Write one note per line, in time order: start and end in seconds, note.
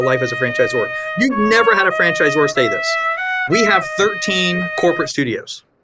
0.00 1.28 D#5
1.29 1.89 C#5
1.89 2.53 D#5
2.55 3.17 E5
3.17 3.48 F#5
3.51 3.82 E5
3.82 5.09 D#5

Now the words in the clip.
life as a franchisor. You've never had a franchisor say this. We have 13 corporate studios.